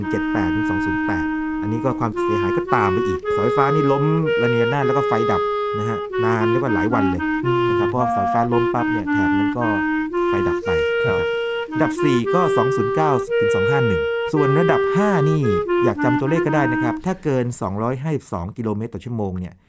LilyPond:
\new Staff \with { instrumentName = "clarinet" } { \time 4/4 \tempo 4 = 113 dis'1 | f'4 fis'4 gis'2 | ais'4 gis'2~ gis'8 fis'8 | f'8 dis'8 cis'8 dis'8 f'4 ais4 |
f'8 dis'8 d'4 dis'4 f'4 | ais'2 dis'8 f'8 g'4~ | g'4 ais'2 g'4~ | g'4 gis'8 f'8 d'8 dis'16 f'16 dis'4 | }